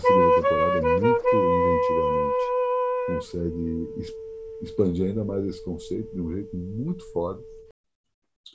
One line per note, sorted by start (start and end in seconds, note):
0.03 0.41 B4
0.41 0.81 C#5
0.81 1.00 B4
1.00 1.20 A#4
1.23 3.25 B4
3.25 7.71 A4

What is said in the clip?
segunda temporada, muito inventivamente, consegue expandir ainda mais esse conceito de um jeito muito foda.